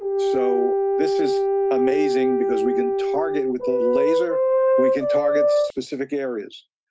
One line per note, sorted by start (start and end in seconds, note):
0.00 3.57 G4
3.59 4.28 B4
4.28 4.99 C5
5.00 5.70 D5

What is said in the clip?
So this is amazing because we can target with the laser. We can target specific areas,